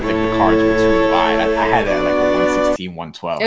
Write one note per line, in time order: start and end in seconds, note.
0.00 0.93 A2
0.00 1.85 E4
0.00 1.87 A4
0.00 1.85 C#5
0.93 1.85 A3
1.85 2.76 B3
1.85 2.76 D4
1.85 2.76 F#4
1.85 2.76 D5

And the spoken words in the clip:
think the cards were too wide i, I had that like a 116 112 it